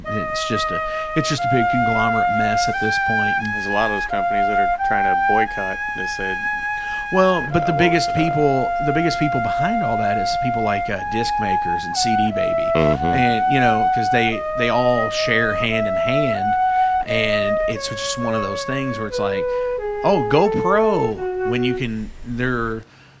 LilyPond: \new Staff \with { instrumentName = "flute" } { \time 4/4 \tempo 4 = 88 dis''2 f''2 | g''4 gis''4 f''4 g''4 | gis''2. f''4~ | f''1 |
gis''4. fis''8 e''4 fis''4~ | fis''4 dis''2 e''4 | fis''4 dis''4 cis''2 | b'4 gis'4 a'4 fis'4 | }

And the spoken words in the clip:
It's just a it's just a big conglomerate mess at this point. And There's a lot of those companies that are trying to boycott. They said, Well, but the biggest uh, people, the biggest people behind all that is people like uh, disc makers and CD Baby, Mm-hmm. and you know because they they all share hand in hand, and it's just one of those things where it's like, oh, GoPro when you can they're